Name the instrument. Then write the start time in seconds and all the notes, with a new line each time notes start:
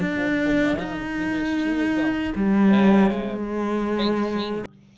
cello
0.00 D4
0.79 D#4
2.35 G3
3.10 G#3